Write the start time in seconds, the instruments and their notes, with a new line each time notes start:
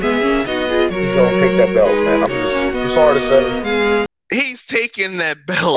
0.00 cello G#3, viola B3, violin G#4 E5
0.21 cello A#3, viola C#4
0.45 cello B3, viola D#4, violin F#4 D#5
0.68 viola F4, violin G#4
0.89 cello F#3, viola F#4, violin A#4 C#5
1.81 cello G#3, viola D#4, violin G#4 B4
2.05 viola E4
2.27 cello A#3, viola D#4, violin F#4 C#5
2.52 viola C#4
2.72 viola B3, cello B3, violin D#5
3.17 cello A#3
3.62 cello G#3, violin G#4 F5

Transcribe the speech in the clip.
he's gonna take that belt, man. I'm just I'm sorry to say. He's taking that belt.